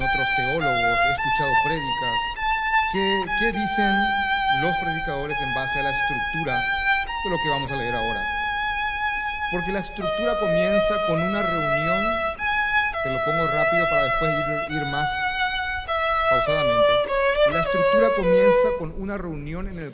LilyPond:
\new Staff \with { instrumentName = "violin" } { \time 4/4 \tempo 4 = 102 g''4 f''4 a''4 ais''4 | a''4 ais''8 gis''8 g''2~ | g''4 gis''2 g''4 | ais''4 gis''2.~ |
gis''4 dis''2 e''4~ | e''4 gis''4 e''2~ | e''4 fis''2 e''4 | d''4 cis''8 d''16 e''16 cis''4 b'4 | }